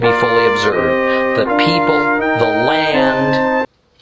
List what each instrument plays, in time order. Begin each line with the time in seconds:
0.00 tuba A#3, trombone F4, horn A#4, trumpet D5
0.71 tuba C4, trombone G4, horn C5, trumpet D#5
1.45 tuba D4, trombone F4, horn A#4, trumpet F5
2.18 trombone D#4, tuba D#4, trumpet G5
2.91 tuba C4, horn C5, trumpet A5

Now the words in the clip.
be fully observed. The people, the land,